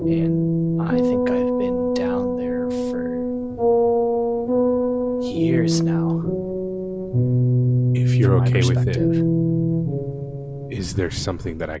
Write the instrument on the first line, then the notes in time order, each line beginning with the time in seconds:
tuba
0.00 E3
0.89 B3
3.57 A#3
4.47 B3
5.33 E3
6.24 F#3
7.12 B2
8.96 E3
9.85 C#3